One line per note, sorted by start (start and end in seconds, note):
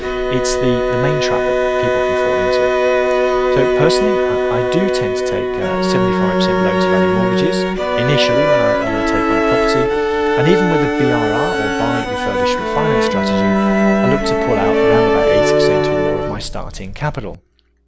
0.00 5.62 B3
0.00 8.84 F#4
0.00 5.61 B4
0.00 5.60 D#5
5.60 7.76 F#3
5.60 7.75 A#4
5.60 7.75 C#5
7.76 8.28 B3
7.76 8.85 B4
7.76 8.81 D5
8.28 9.89 C#4
8.81 9.90 E4
8.81 12.07 A4
8.81 9.88 E5
9.89 14.18 D4
9.89 11.52 D4
9.89 13.10 F#5
11.52 12.03 C#4
12.03 12.57 B3
12.03 14.21 B4
12.59 13.11 A3
13.11 14.18 G3
13.11 14.73 E5
14.18 15.26 A3
14.18 15.25 C#4
14.18 16.35 A4
14.73 16.33 D5
15.27 16.34 D3
15.27 16.34 F#4